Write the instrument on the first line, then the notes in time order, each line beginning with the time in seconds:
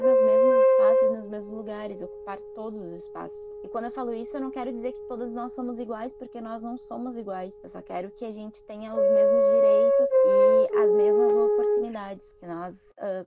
horn
0.00 C5
1.18 G#4
8.93 C#5
10.10 C5
10.70 G#4